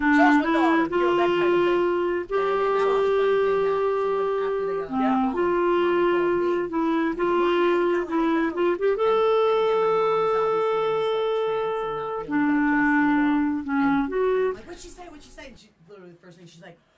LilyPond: \new Staff \with { instrumentName = "clarinet" } { \time 4/4 \tempo 4 = 132 d'4 e'4 f'2~ | f'4 g'2.~ | g'2~ g'8. c'4 f'16~ | f'2~ f'8. e'4 f'16~ |
f'4.~ f'16 e'4 f'8 g'8 a'16~ | a'1~ | a'2. d'4~ | d'2 cis'4 fis'4 | }